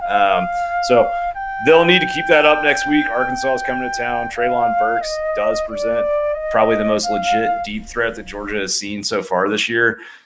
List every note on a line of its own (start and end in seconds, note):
0.00 1.33 F5
1.34 4.34 G5
4.35 5.01 F5
5.01 5.67 D#5
5.70 6.33 D5
6.33 7.00 D#5
7.02 7.68 F5